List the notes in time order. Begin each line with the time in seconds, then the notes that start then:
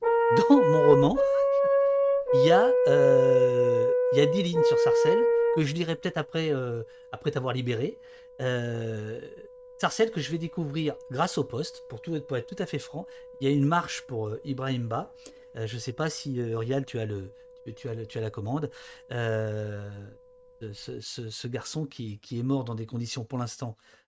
0.02 A#4
0.54 B4
1.13 C#5
2.26 B4
4.53 A#4
5.64 B4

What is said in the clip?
dans mon roman, il y a, euh, il y a 10 lignes sur Sarcelles que je lirai peut-être après, euh, après t'avoir libéré. Euh, Sarcelles que je vais découvrir grâce au poste, pour, tout, être tout à fait franc. Il y a une marche pour euh, Ibrahim Ba. je ne sais pas si Rial, tu as, la commande. Ce, ce, garçon qui, qui, est mort dans des conditions pour l'instant